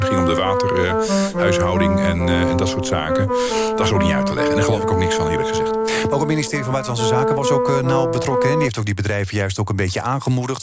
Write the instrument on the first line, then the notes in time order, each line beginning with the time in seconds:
bassoon
0.00 C4
0.42 B3
0.87 A3
1.07 G3
1.33 F3
1.73 G3
2.16 C3
3.06 C4
3.26 B3
3.48 A3
3.91 G3
4.34 D3
4.76 A3
6.52 G#3
6.96 A3
7.39 B3
7.82 E3
8.28 B3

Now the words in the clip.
Het ging om de waterhuishouding en, uh, en dat soort zaken. Dat is ook niet uit te leggen. En daar geloof ik ook niks van, eerlijk gezegd. Ook het ministerie van Buitenlandse Zaken was ook uh, nauw betrokken. En die heeft ook die bedrijven juist ook een beetje aangemoedigd.